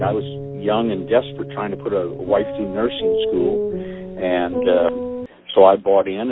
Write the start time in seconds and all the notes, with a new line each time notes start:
0.00 C#3
2.26 C#4
2.99 A3
3.38 G#3
3.71 F#3
4.51 B3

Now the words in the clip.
I was young and desperate, trying to put a, a wife through nursing school, and uh, so I bought in.